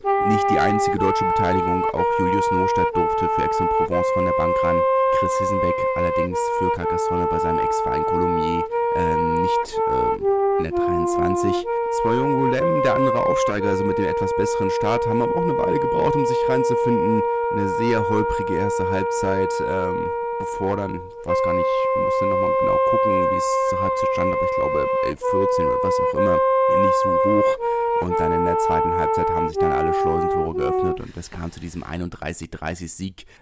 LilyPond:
\new Staff \with { instrumentName = "saxophone" } { \time 4/4 \tempo 4 = 62 g'4 a'4 ais'4 a'4 | c''2~ c''8 ais'8 a'4~ | a'4 ais'4 a'8 g'8 f'4 | ais'4 c''4 ais'2~ |
ais'1~ | ais'2 c''2~ | c''2 b'4 c''4~ | c''8 ais'8 a'4. g'4 fis'8 | }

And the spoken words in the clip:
nicht die einzige deutsche Beteiligung, auch Julius Nostadt durfte für Aix-en-Provence von der Bank ran. Chris Hissenbeck allerdings für Carcassonne bei seinem Ex-Verein Colomiers ähm, nicht ähm, in der 23. Soyon Golem, der andere Aufsteiger, also mit dem etwas besseren Start, haben aber auch eine Weile gebraucht, um sich reinzufinden. Eine sehr holprige erste Halbzeit, ähm, bevor dann, weiß gar nicht, musste nochmal genau gucken, wie es zur Halbzeit stand, aber ich glaube 11, 14 oder was auch immer nicht so hoch und dann in der zweiten Halbzeit haben sich dann alle Schleusentore geöffnet und es kam zu diesem 31-30 Sieg